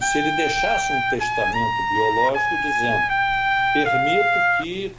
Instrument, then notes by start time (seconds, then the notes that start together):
trumpet
0.00 G5
1.19 G#5
1.53 A#5
2.34 G#5
3.09 G5
3.85 F5